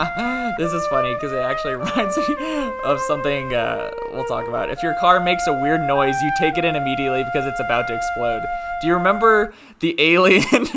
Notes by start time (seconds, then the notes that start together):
0.01 F5
0.61 D5
1.17 D#5
1.78 D5
2.36 C5
3.55 A#4
4.75 F5
5.94 G5
6.52 F5